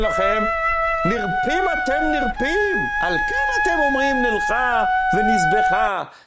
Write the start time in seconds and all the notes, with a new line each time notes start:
0.01 E5
1.15 F#5
2.35 G#5
4.71 F#5